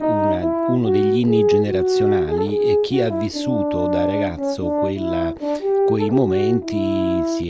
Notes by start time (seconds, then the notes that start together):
0.00 D#4
0.40 E4
0.83 F#4
1.26 G#4
1.66 F#4
2.28 G#4
2.37 A4
2.48 G#4
2.90 F#4
3.09 E4
3.33 D4
4.35 C#4
4.60 D4
4.95 E4
5.40 D4
5.60 G4
5.98 A4
6.11 G4
6.21 F#4
6.61 E4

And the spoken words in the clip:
una, uno degli inni generazionali e chi ha vissuto da ragazzo quella, quei momenti si